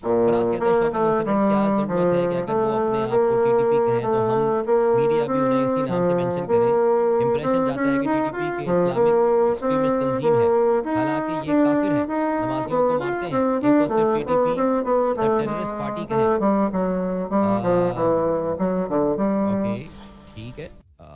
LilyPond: \new Staff \with { instrumentName = "bassoon" } { \time 4/4 \tempo 4 = 97 ais,4 ais8 a8 g4 f4 | a4 ais4. a4 ais8~ | ais8 c'4 f4 ais4. | c'8 cis'8 dis'8 f'8 f8 ais4 c'8~ |
c'8 ais4 dis'4 d'4 dis'8~ | dis'8 b8 f'8 c'8 d'8 a8 b8 c'8 | b8 a8 gis4 a8 g8 fis4 | g8 f8 e4 fis8 d8 g4 | }